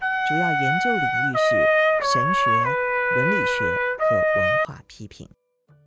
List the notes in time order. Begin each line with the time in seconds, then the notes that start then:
0.00 F#5
1.33 D#5
2.00 C#5
2.64 B4
3.98 D#5